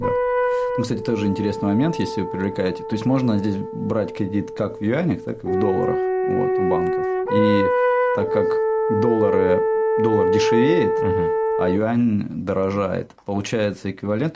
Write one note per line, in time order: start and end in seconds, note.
0.01 0.91 B4
0.91 5.45 A4
5.45 7.26 F#4
7.26 8.17 B4
8.18 11.81 A4